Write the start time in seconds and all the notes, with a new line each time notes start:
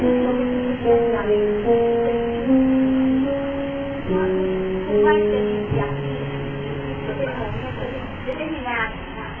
0.00 B3
0.84 A#3
1.22 G#3
1.64 A#3
2.45 C4
3.22 C#4
4.08 F#3
4.87 G#3
5.70 C#3